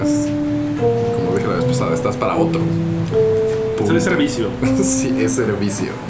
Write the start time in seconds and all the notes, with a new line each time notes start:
0.00 D4
0.79 A#3
1.55 B3
2.32 E3
3.10 A3
3.88 B3
4.62 C4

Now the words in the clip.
Es, como dije la vez pasada, estás para otro. Eso es servicio. sí, es servicio.